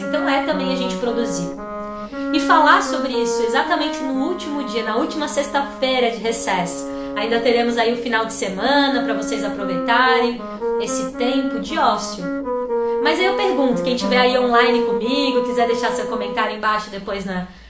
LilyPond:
\new Staff \with { instrumentName = "bassoon" } { \time 4/4 \tempo 4 = 116 cis'4 fis4 cis4 gis4 | cis'4. c'8 ais4 dis'4 | gis1 | cis1~ |
cis8 cis'2 c'4 ais8 | gis8 ais8 c'8 cis'4 gis4 cis'8 | b8 ais4 b4 f8 g8 gis8 | ais4 b2. | }